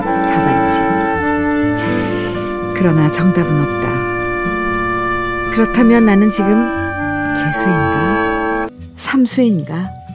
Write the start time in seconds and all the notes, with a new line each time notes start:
0.00 C#4 E4 A4 G5
1.18 D4 F5
1.77 E4
2.05 F4
2.33 A#3 D5
6.34 E4 G5
6.94 D4
7.51 A3 E4 C#5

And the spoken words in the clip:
답안지. 그러나 정답은 없다. 그렇다면 나는 지금 재수인가? 삼수인가?